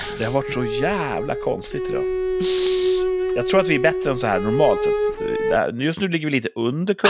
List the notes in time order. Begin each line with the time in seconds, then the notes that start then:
0.02 G#4
1.71 F#4
4.28 G#4
5.17 A4